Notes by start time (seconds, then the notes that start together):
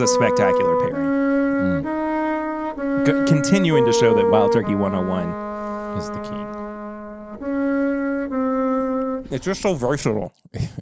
0.00 B3
0.90 C#4
1.83 D#4
2.76 C#4
3.70 A#3
4.61 G#3
7.39 C#4
8.29 C4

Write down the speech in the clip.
a spectacular pairing. Mm, C- continuing to show that Wild Turkey 101 is the king. it's just so versatile.